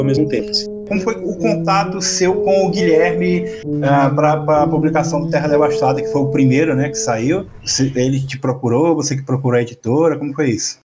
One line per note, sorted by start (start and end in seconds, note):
0.00 0.91 G#3
0.92 1.37 F#3
1.37 1.82 E3
1.82 2.28 F#3
2.30 2.75 G#3
2.75 3.63 A3
3.63 4.54 D3
4.57 5.46 E3
5.46 7.28 A3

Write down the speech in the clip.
ao mesmo tempo. Assim. Como foi o contato seu com o Guilherme uh, ah, para a publicação do Terra Devastada, que foi o primeiro, né, que saiu? Você, ele te procurou, você que procurou a editora, como foi isso?